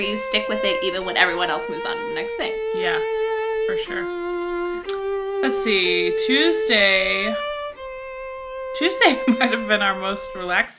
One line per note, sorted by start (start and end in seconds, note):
0.00 0.97 C5
0.99 2.40 A#4
2.40 3.85 A4
3.87 4.83 F4
4.85 5.82 G4
5.83 6.76 A4
6.76 7.72 D5
7.76 10.66 C5